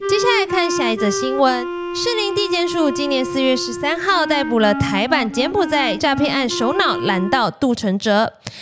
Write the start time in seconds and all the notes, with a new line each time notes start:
0.00 G4
0.47 F4
0.95 G4
1.44 F4
4.09 D#4
4.56 C#4
5.03 C4
5.29 C#4
5.52 D#4
5.99 C#4
6.46 F4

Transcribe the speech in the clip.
接下来看下一则新闻：士林地检署今年四月十三号逮捕了台版柬埔寨诈骗案首脑蓝道杜承哲。